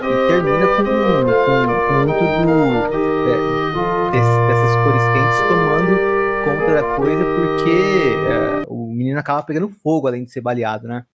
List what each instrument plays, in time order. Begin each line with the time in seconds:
0.00 tuba C4, trombone G4, horn C5, oboe D#5
0.42 tuba G3, horn B4, oboe D5
0.83 tuba C4, horn C5, oboe D#5
1.02 tuba A#3
1.25 tuba A3, trombone F4, oboe F5
1.66 tuba A#3, horn A#4, oboe D5
1.87 tuba G#3
2.06 tuba G3, trombone D#4, oboe G5
2.28 tuba D#3
2.46 tuba A#3, oboe F5
2.72 trombone D4
2.89 tuba D#3, trombone G4, oboe D#5
3.73 tuba F3, trombone F4, horn A4
4.12 tuba A#2, horn A#4, oboe D5
5.38 tuba G#3
5.78 tuba G3, trombone G4
6.58 tuba A#3, trombone G#4
6.80 trombone F4
6.99 tuba D#3, trombone G4, oboe D#5
8.24 tuba D#4
8.47 tuba D4